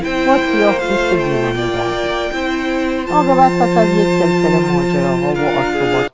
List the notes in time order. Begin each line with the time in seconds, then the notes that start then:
0.00 C4 E4 C5 G5
0.44 A#3
0.78 A3 F4 F5
1.19 G5
1.54 A#3 D5
2.32 C4 E4 C5
3.05 F3 F4 A5
5.34 D4 A#4 F5
5.72 G#4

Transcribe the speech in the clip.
با سیاه پوست دیوانه گردید. عاقبت پس از یک سلسله ماجراها و آکروبات